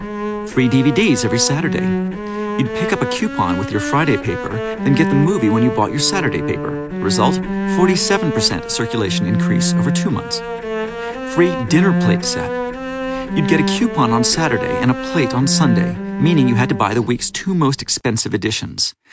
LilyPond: \new Staff \with { instrumentName = "cello" } { \time 4/4 \tempo 4 = 113 gis4 ais4 b4 fis4 | gis4 a8 b8 cis'4 d'8 cis'8 | b8 a8 g4 a4 d4~ | d4 fis4 g4 a4 |
ais4 f2 ais4 | a8 ais8 c'4 f4 b4 | c'4 g4 a4 b4 | c'4 f4 g2 | }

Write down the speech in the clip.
Free DVDs every Saturday. You'd pick up a coupon with your Friday paper, then get the movie when you bought your Saturday paper. Result 47% circulation increase over two months free dinner plate set. You'd get a coupon on Saturday and a plate on Sunday, meaning you had to buy the week's two most expensive editions.